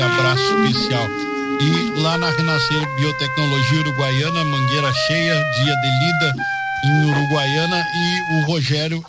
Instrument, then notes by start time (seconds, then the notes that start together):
trumpet
0.00 F4
0.34 G4
0.73 G#4
2.11 A#4
2.82 C5
4.24 C#5
4.93 D#5
5.64 F5
6.37 G5
7.06 G#5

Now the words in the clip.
abraço especial. E lá na Renascer Biotecnologia Uruguaiana, Mangueira Cheia, dia de lida, em Uruguaiana e o Rogério